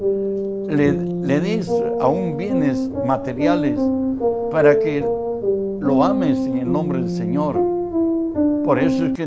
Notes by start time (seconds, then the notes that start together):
0.00 G3
0.84 F3
1.67 A#3
2.48 C4
2.94 C#4
3.39 D4
3.75 C4
4.20 A#3
4.58 A3
5.00 A#3
5.41 G3
5.84 C4
6.65 F3
7.54 F4
7.91 E4
8.34 D4
8.75 C4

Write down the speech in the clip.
le, des aún bienes materiales para que lo ames en el nombre del Señor. Por eso es que